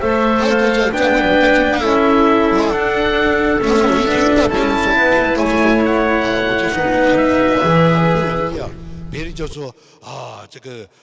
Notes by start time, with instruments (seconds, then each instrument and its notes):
0.00 double bass A3, cello A4, clarinet C5, oboe E5
0.49 oboe F5
0.91 double bass B3, cello D4, clarinet B4, oboe G5
1.79 double bass C#4, cello E4, clarinet A4, oboe E5
2.69 double bass D4, cello D4, oboe F#5
3.61 double bass A3, cello C#4, oboe E5
4.05 double bass B3, cello D4
4.49 double bass C#4, cello E4, oboe A5
4.95 double bass B3, clarinet B4
5.37 double bass A3, clarinet C#5, oboe G#5
5.85 oboe F#5
6.72 double bass B3, cello D#4, clarinet B4
7.17 oboe E5
7.62 double bass E3, cello G#4